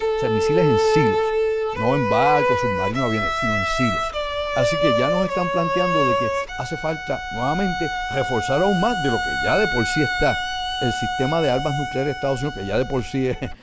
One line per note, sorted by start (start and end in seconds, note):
0.00 1.75 A4
1.75 2.93 B4
2.94 4.12 E5
4.12 5.29 D5
5.29 6.46 C#5
6.48 13.54 F#5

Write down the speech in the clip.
O sea, misiles en silos no en barcos, submarinos, aviones, sino en silos. Así que ya nos están planteando de que hace falta nuevamente reforzar aún más de lo que ya de por sí está el sistema de armas nucleares de Estados Unidos, que ya de por sí es,